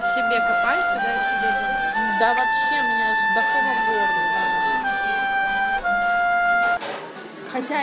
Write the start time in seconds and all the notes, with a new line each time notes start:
0.00 F5
0.96 G5
1.92 A5
4.83 G5
5.82 F5